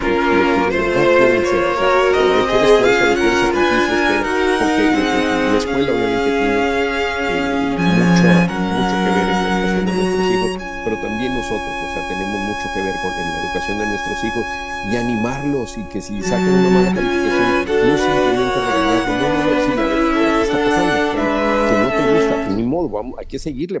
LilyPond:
<<
  \new Staff \with { instrumentName = "violin" } { \time 4/4 \tempo 4 = 85 ais'4 c''4 cis''4 dis''4 | f''8 fis''8 gis''4 fis''2 | f''2. gis''4 | fis''2 ais''4 gis''4~ |
gis''1~ | gis''2. a''4 | gis''4 fis''2. | e''4 fis''4 e''2 | }
  \new Staff \with { instrumentName = "violin" } { \time 4/4 f'4 c''4. ais'4 gis'8~ | gis'8 ais'8 b'8 ais'4. gis'4~ | gis'1 | ais'2 cis''2~ |
cis''1~ | cis''1~ | cis''8 b'8 a'8 b'8 cis''4 b'4~ | b'8 a'4. b'4 a'4 | }
  \new Staff \with { instrumentName = "viola" } { \time 4/4 cis'4 f'4. fis'4 gis'8 | f'2 fis'8 dis'4. | cis'1~ | cis'2 fis'4 f'4~ |
f'1~ | f'2. fis'4 | f'4 fis'4. e'8 d'4 | e'4 d'2 cis'4 | }
  \new Staff \with { instrumentName = "cello" } { \time 4/4 ais4 a4 ais4 c'4 | cis'4 d'4 dis'4 c'4 | cis'2. f4 | fis2. cis'4~ |
cis'1~ | cis'2. fis4 | cis'4 d'4 ais4 b4 | cis'4 d'4 gis4 a4 | }
>>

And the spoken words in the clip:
que, lo que de verdad quieren ser. O sea, requiere esfuerzo, requiere sacrificios, pero porque la escuela obviamente tiene eh, mucho, mucho que ver en la educación de nuestros hijos, pero también nosotros, o sea, tenemos mucho que ver con, en la educación de nuestros hijos y animarlos y que si sacan una mala calificación, no simplemente regañarlos, no, no, no decirle, a ver, hijo, pero ¿qué está pasando? Bueno, que no te gusta, ni modo, vamos, hay que seguirle